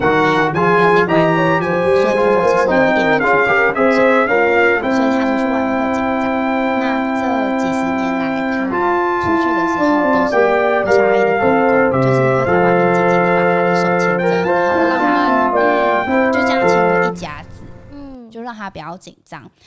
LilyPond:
<<
  \new Staff \with { instrumentName = "trumpet" } { \time 4/4 \tempo 4 = 112 fis''4 gis''4 ais''4 gis''4~ | gis''4 g''4 f''4 e''4 | f''4 g''2.~ | g''1~ |
g''16 a''2. g''8.~ | g''16 f''2 e''4 f''8.~ | f''2~ f''8 g''8 a''4~ | a''4 g''4. f''4. | }
  \new Staff \with { instrumentName = "horn" } { \time 4/4 ais'4 gis'4 dis''8 cis''8 c''4~ | c''4. ais'8 gis'8 ais'8 c''4 | f'4 c''2.~ | c''1~ |
c''2~ c''16 d''4.~ d''16~ | d''4~ d''16 c''2~ c''8.~ | c''2. f''4~ | f''8 e''8 d''4 c''2 | }
  \new Staff \with { instrumentName = "trombone" } { \time 4/4 fis'4 f'4 g'2 | f'4 dis'4 f'8 g'8 gis'4 | ais'4 e'2.~ | e'1~ |
e'16 f'2. g'8.~ | g'16 ais'4 a'4 g'4 a'8.~ | a'2~ a'8 ais'8 c''4 | f'2 e'4 a'4 | }
  \new Staff \with { instrumentName = "tuba" } { \time 4/4 dis4 f4 e4 f8 g8 | gis8 ais8 c'4 cis'4 c'4 | cis'4 c'2.~ | c'1~ |
c'16 f'4 e'4 d'8 c'8 ais8.~ | ais16 g4 c'4 c4 f8.~ | f2. f'8 e'8 | d'8 c'8 ais4 c'4 f4 | }
>>